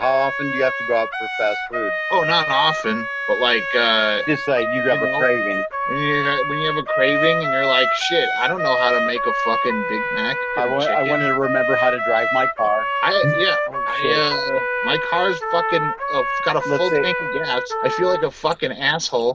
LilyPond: \new Staff \with { instrumentName = "trumpet" } { \time 4/4 \tempo 4 = 105 cis''2 fis''4 dis''4~ | dis''4 cis''2. | dis''2 cis''2 | dis''4 e''4 fis''4 dis''4 |
cis''4 b'2 e''4 | dis''4 e''4 cis''4 d''4 | cis''4 b'2 a'4 | cis''4 b'2 a'4 | }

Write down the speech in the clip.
how often do you have to go out for fast food? Oh, not often, but like uh, Just like you have You a know? craving. when you when you have a craving and you're like, shit, I don't know how to make a fucking Big Mac. I want. I chicken." wanted to remember how to drive my car. I yeah. Oh I uh, my car's fucking uh, got a Let's full say- tank of gas. I feel like a fucking asshole